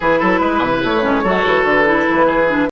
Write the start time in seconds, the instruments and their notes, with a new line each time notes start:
0.00 bassoon E3, clarinet E4, oboe G#4, flute B4
0.19 bassoon F#3, oboe A4
0.40 bassoon G#3, oboe B4
0.62 bassoon E3
0.83 bassoon A3, flute C#5
1.01 bassoon G#3, clarinet C#4
1.23 bassoon F#3, clarinet F#4, oboe A4
1.46 bassoon E3
1.64 bassoon D3, flute B4
1.85 clarinet E4
2.09 bassoon E3
2.26 oboe G#4
2.48 clarinet D4